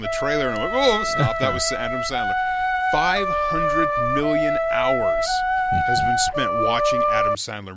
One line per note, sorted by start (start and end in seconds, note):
0.02 2.11 E5
2.11 3.15 F#5
3.15 4.21 D5
4.22 5.25 E5
5.25 6.31 F#5
6.33 7.35 D5